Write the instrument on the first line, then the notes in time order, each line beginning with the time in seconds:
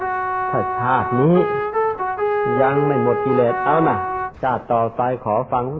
trombone
0.00 F#4
1.34 G#4
1.73 A4
1.98 F#4
2.17 G#4
3.47 F#4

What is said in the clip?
ถ้าชาตินี้ยังไม่หมดกิเลสเอานะชาติต่อไปขอฟัง